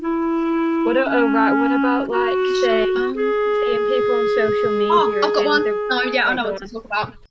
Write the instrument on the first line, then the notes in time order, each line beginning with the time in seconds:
clarinet
0.00 E4
1.03 C#4
2.09 F#4
3.13 G#4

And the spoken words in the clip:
what oh right what about like say Um seeing people on social media Oh, I've got one. No, yeah, I know what to talk about.